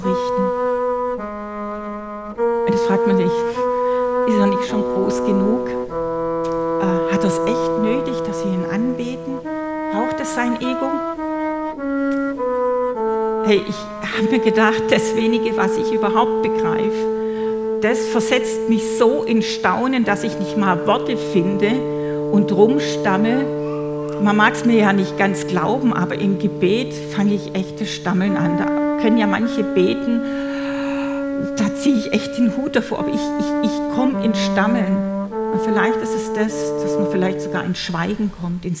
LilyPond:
\new Staff \with { instrumentName = "bassoon" } { \time 4/4 \tempo 4 = 51 b4 gis4 ais4 b4 | b,4 e2. | dis'4 e'8 dis'8 cis'8 b8 a8 gis8 | a1~ |
a4 d2.~ | d1 | d'4 cis'2. | d'4 g4 a4 d4 | }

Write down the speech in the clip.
richten. Und jetzt fragt man sich, ist er nicht schon groß genug? Äh, hat er es echt nötig, dass wir ihn anbeten? Braucht es sein Ego? Hey, ich habe mir gedacht, das wenige, was ich überhaupt begreife, das versetzt mich so in Staunen, dass ich nicht mal Worte finde und rumstamme. Man mag es mir ja nicht ganz glauben, aber im Gebet fange ich echt das Stammeln an. Da können ja manche beten, da ziehe ich echt den Hut davor, aber ich, ich, ich komme ins Stammeln. Und vielleicht ist es das, dass man vielleicht sogar ins Schweigen kommt, ins